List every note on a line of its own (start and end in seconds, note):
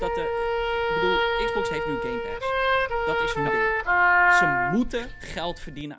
0.00 2.40 A#4
2.41 2.89 C5
2.89 3.35 A#4
3.35 3.83 A4
3.85 4.81 F4